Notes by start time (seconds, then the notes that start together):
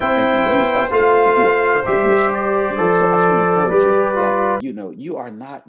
0.00 C4 E4 C5 G5
0.46 B3
0.90 A3 F4 F5
1.85 G3 G4 E5
2.33 D5
2.77 F3 A4
3.68 G3 G4 B4
4.14 F4